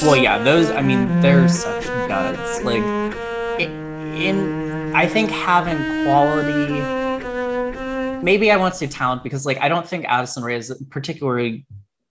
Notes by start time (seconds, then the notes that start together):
0.00 C4
0.28 A#3
0.54 A3
0.82 G3
1.07 F3
1.55 A#3
1.85 B3
2.10 C4
2.34 A#3
2.60 G#3
3.12 A#3
3.61 D#3
5.68 D#4
6.18 D4
6.69 C4
7.22 B3
7.74 C4